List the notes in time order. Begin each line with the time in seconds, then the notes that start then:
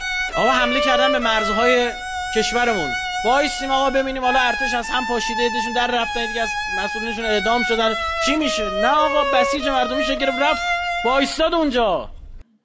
0.00 F#5
0.32 E5
0.58 D5
1.21 E5
1.78 F#5
4.22 G#5
4.82 A5
5.99 G#5
7.19 F#5
7.79 E5
8.40 D#5
8.98 C#5
9.59 D#5
10.19 F5